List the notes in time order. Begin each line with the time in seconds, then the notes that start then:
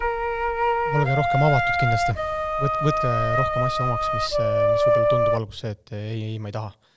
0.00 A#4
1.05 F5
2.15 D#5
4.30 D5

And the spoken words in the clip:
olge rohkem avatud kindlasti võt-, võtke rohkem asju omaks, mis, mis võib-olla tundub alguses et ei, ei, ma ei taha.